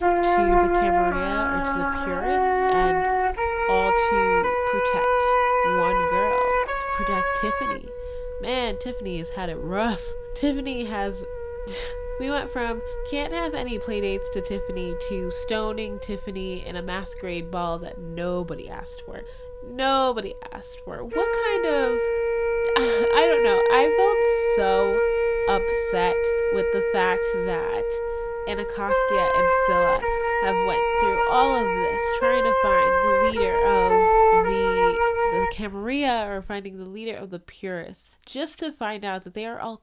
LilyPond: \new Staff \with { instrumentName = "flute" } { \time 4/4 \tempo 4 = 54 f'4 cis'4 fis'4 ais'4 | b'2 cis''4 b'4~ | b'1~ | b'1~ |
b'2. ais'4~ | ais'1~ | ais'2 c''4 ais'4~ | ais'4 c''4 ais'8 a'8 ais'4 | }